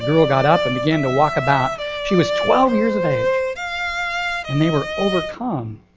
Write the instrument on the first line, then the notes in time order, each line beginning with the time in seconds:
violin
0.00 D5
0.91 E5
1.77 D5
2.68 C5
3.55 F5
4.44 D#5